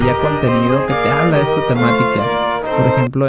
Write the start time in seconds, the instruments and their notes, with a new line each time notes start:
0.00 double bass D#4, trombone G4, saxophone A#4, violin D#5
0.20 double bass D4
0.45 double bass C4, saxophone C5
0.67 trombone G#4
0.87 double bass A#3, saxophone D5, violin F5
1.31 double bass D#3, trombone G4, saxophone A#4, violin D#5
1.75 double bass A3, trombone F4, saxophone C5, violin F5
2.18 double bass A#3, saxophone A#4, violin D5
2.61 double bass C4, trombone D#4, violin C5
2.68 saxophone A4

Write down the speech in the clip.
ya contenido que te habla de esta temática. Por ejemplo,